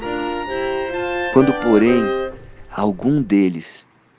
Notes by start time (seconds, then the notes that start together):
0.00 D4 F4 A#4 A#5
0.46 E4 G4 C5
0.88 F4 A5
1.34 B3 D4 D5 G5
1.60 F5
1.85 C4 G4 C5 D#5